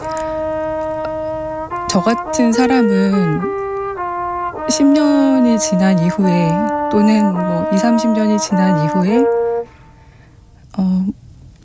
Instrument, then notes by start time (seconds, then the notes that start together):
trombone
0.00 D#4
1.70 F4
2.26 D#4
2.52 A#4
3.12 G#4
3.40 G4
3.96 F4
4.56 D#4
6.21 D4
7.35 D#4
8.49 D4
9.08 A#3